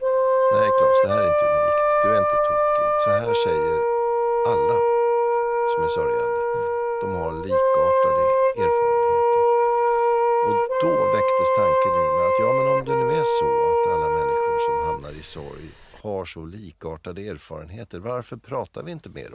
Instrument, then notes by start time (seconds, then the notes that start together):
saxophone
0.00 C5
1.07 D5
3.22 A#4
7.48 C5
8.55 A#4
10.69 C5
12.86 A#4